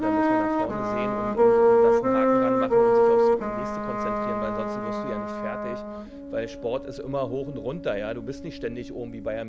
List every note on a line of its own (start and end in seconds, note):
0.00 0.67 D#4
0.68 1.35 G#3
1.35 2.01 A#3
2.01 2.68 C4
2.69 3.37 A#3
3.39 6.06 G#3
6.06 9.43 C#4